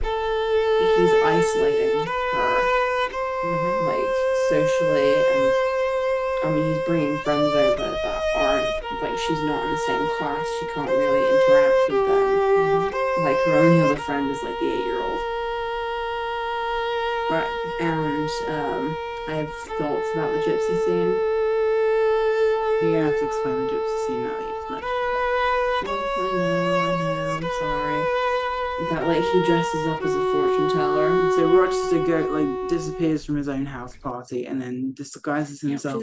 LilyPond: \new Staff \with { instrumentName = "violin" } { \time 4/4 \tempo 4 = 58 a'2 b'4 c''4~ | c''2. d''8 dis''8~ | dis''8 ais'2 c''4 g'8~ | g'8 c''4 ais'2~ ais'8~ |
ais'2. a'4~ | a'1 | b'4 cis''4. b'4. | ais'4 fis'2. | }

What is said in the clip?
he's isolating her mhm. like socially and I mean, he's bringing friends over that aren't like she's not in the same class. She can't really interact with them. Mm-hmm. Like her only other friend is like the eight year old. Right. And um, I have thoughts about the gypsy scene. You're gonna have to explain the gypsy scene now that you just mentioned it. Oh, I know, I know. I'm sorry. That like he dresses up as a fortune teller. So Rochester go like disappears from his own house party and then disguises himself.